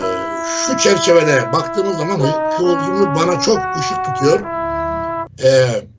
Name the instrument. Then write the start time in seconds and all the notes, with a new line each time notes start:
trombone
0.00 E4
2.21 D#4
2.63 C#4
3.53 F#4
4.42 E4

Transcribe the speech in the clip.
şu çerçevede baktığımız zaman Kıvılcımlı bana çok ışık tutuyor. E,